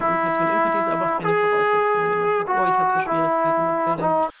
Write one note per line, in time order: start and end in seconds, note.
0.00 1.22 E4
1.23 2.46 G#4
2.47 3.06 F#4
3.06 3.98 E4
4.00 4.30 D#4